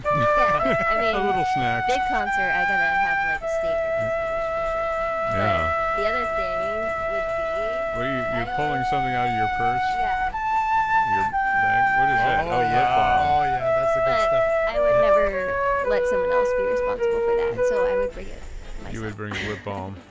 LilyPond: \new Staff \with { instrumentName = "flute" } { \time 4/4 \tempo 4 = 106 d''4 e''4 fis''2 | g''2 e''2~ | e''1~ | e''2. fis''4~ |
fis''2~ fis''16 a''4.~ a''16 | g''2 fis''2 | e''2 d''4 cis''4 | b'2 ais'4 b'4 | }